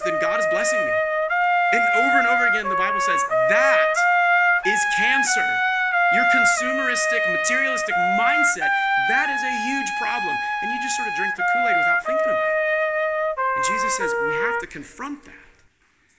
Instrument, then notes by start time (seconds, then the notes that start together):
trumpet
0.00 D#5
1.29 F5
2.63 C#5
3.29 D#5
3.95 F5
4.62 G#5
5.26 F#5
5.92 F5
6.57 D#5
7.89 F5
8.60 G5
9.23 G#5
11.38 F5
12.04 D#5
13.36 C5
14.00 A#4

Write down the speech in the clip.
then God is blessing me. And over and over again, the Bible says that is cancer. Your consumeristic, materialistic mindset, that is a huge problem. And you just sort of drink the Kool Aid without thinking about it. And Jesus says we have to confront that.